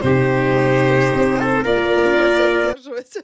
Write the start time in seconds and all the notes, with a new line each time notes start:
0.00 C3 D#4 G4 C5
1.13 C4
1.40 A4
1.62 A#3 F4 A#4 D5